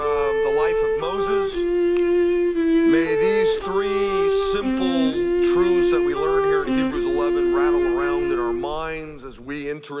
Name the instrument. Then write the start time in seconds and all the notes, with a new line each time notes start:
viola
0.00 A4
1.00 G4
1.54 F4
2.55 E4
3.06 A4
3.61 G4
4.61 C4
5.13 F4
6.14 G4
6.65 C4
6.93 F4